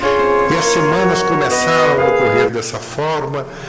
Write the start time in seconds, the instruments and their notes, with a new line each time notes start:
0.00 tuba C#4, trombone F4, horn G#4, trumpet C#5
0.50 tuba A#3, horn A#4
0.98 tuba F#3, trombone F#4
1.47 tuba B3, horn B4, trumpet D#5
1.98 tuba A#3, trombone G#4, trumpet F5
2.23 tuba G#3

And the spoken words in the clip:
E as semanas começaram a ocorrer dessa forma